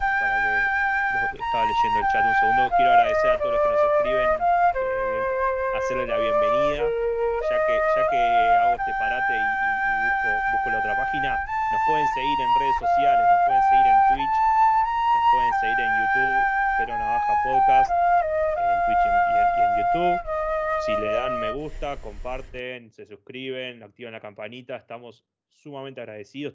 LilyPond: \new Staff \with { instrumentName = "flute" } { \time 4/4 \tempo 4 = 89 g''2 ais''4 g''4 | f''8 dis''8 d''4 dis''8 f''8 c''4~ | c''4 d''4 ais'4 dis''4 | f''4 g''2.~ |
g''4 a''4 ais''4 f''4 | g''4 a''4 ais''4 g''4~ | g''4 gis''4 g''8 f''8 dis''8 f''8~ | f''2 dis''2 | }